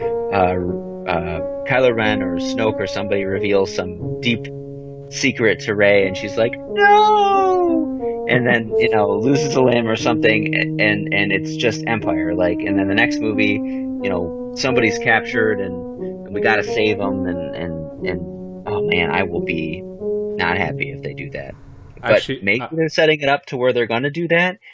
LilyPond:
\new Staff \with { instrumentName = "tuba" } { \time 4/4 \tempo 4 = 90 ais4 fis4 cis'4 c'4 | cis'4 gis4 cis2~ | cis4 cis'4 gis4 cis'8 c'8 | ais4 a4 ais4 dis4~ |
dis2 dis'4 d'4 | c'4 b4 ais4 b4 | fis8 gis8 ais8 c'8 cis'4 fis4 | gis4 fis4 gis4 cis4 | }